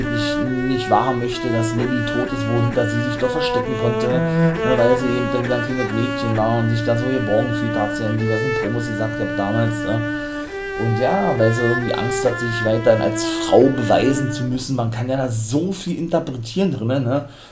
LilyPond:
\new Staff \with { instrumentName = "cello" } { \time 4/4 \tempo 4 = 132 d'4 fis'2 e'4 | d'4 cis'4 d'4 b4 | a4 e4 a8 b8 cis'4 | d'8 g'8 cis'4 d'2~ |
d'2 a'4 d'4~ | d'2. g'4~ | g'4 f'4 g'4 f'4 | e'2 d'2 | }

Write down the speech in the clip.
es nicht, nicht wahrhaben möchte, dass Lilly tot ist, wohinter sie sich doch verstecken konnte ne, weil sie eben dann wieder ein kleines Mädchen war und sich da so geborgen fühlt, hat sie in diversen Promos gesagt, ich damals, ne, und ja, weil sie irgendwie Angst hat, sich weiterhin als Frau beweisen zu müssen. Man kann ja da so viel interpretieren drin, ne?